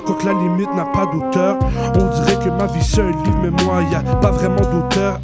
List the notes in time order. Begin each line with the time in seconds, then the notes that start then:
0.00 D#4
0.58 C#4
1.15 C4
1.71 A#3
2.88 D#4
3.47 C#4
4.02 B3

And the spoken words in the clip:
quoi que la limite n'a pas d'auteur. On dirait que ma vie c'est un livre, mais moi, y a pas vraiment d'auteur.